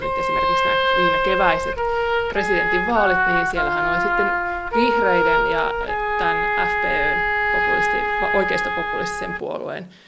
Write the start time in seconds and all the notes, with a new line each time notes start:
0.00 C5
1.76 A#4
2.34 G#4
2.95 F#4
3.55 F4
4.71 A#4
5.87 G#4